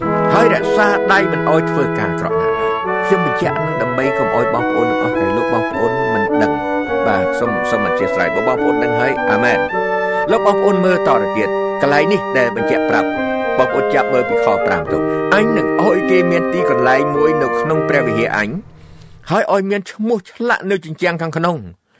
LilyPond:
<<
  \new Staff \with { instrumentName = "trumpet" } { \time 4/4 \tempo 4 = 105 e'4 b'2. | cis''4 d''4 e''2 | fis''4 gis''4 a''4 fis''4~ | fis''4 d''4 e''4 fis''4 |
g''4 a''4 ais''2~ | ais''2 g''2 | f''2 dis''2~ | dis''2 d''4 dis''4 | }
  \new Staff \with { instrumentName = "horn" } { \time 4/4 b4 e'4 gis'2 | a'2~ a'8 b'8 cis''4 | b'2 a'4. b'8 | cis''4 b'4. a'4. |
b'4 d''2.~ | d''2 dis''2~ | dis''4 d''4 ais'2 | c''2 ais'2 | }
  \new Staff \with { instrumentName = "trombone" } { \time 4/4 gis4 b4 e'2~ | e'4 fis'4 e'4 a'4 | fis'4 e'2 d'4 | cis'4 fis'4 e'4 d'4~ |
d'4 a'4 g'2~ | g'2 ais'4 c''4~ | c''4 ais'8 gis'8 g'2~ | g'4 f'2 g'4 | }
  \new Staff \with { instrumentName = "tuba" } { \time 4/4 e4 gis4 e2 | a4 fis4 cis4 cis'4 | dis'4 e'4 cis'4 d'4 | ais4 b4 cis'4 d'4 |
b4 fis4 g2~ | g2 dis'8 d'8 c'8 ais8 | gis4 ais4 dis4 dis'4 | c'4 a4 ais4 dis4 | }
>>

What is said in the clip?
ហើយរក្សាដៃមិនអោយធ្វើការអាក្រក់ណាឡើយខ្ញុំបញ្ជាក់នឹងដើម្បីកុំអោយបងប្អូនទាំងអស់កាយលោកបងប្អូនមិនដឹងបាទសូមសូមអធិស្ឋានបងប្អូនដឹងហើយអាមែនលោកបងប្អូនមើលតទៅទៀតកន្លែងនេះដែលបញ្ជាក់ប្រាប់ បងប្អូនចាប់មើលពីខ5ទៅ អញនឹងអោយគេមានទីកន្លែងមួយនៅក្នុងព្រះវិហារអញហើយអោយមានឈ្មោះឆ្លាក់នៅជញ្ជាំងខាងក្នុង